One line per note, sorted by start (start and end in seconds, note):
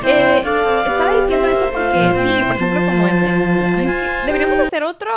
0.00 0.43 C4
0.00 0.43 E4
0.00 0.44 C5
0.00 0.43 G5
0.43 0.64 D4
0.43 0.86 A4
0.43 1.30 D5
0.43 1.29 F5
0.64 0.85 C4
0.86 1.28 B3
0.86 1.72 G4
1.28 1.50 C4
1.28 4.69 C5
1.28 1.72 E5
1.51 1.72 A#3
1.72 1.93 A3
1.72 2.37 F4
1.72 2.15 F5
1.94 2.13 F3
2.13 2.56 C4
2.13 2.57 G5
2.37 2.58 E4
2.58 3.87 F3
2.58 4.27 F4
2.58 3.85 A5
3.85 4.30 F4
3.85 4.28 G#5
4.27 4.69 D#4
4.27 4.69 G4
4.27 4.69 G5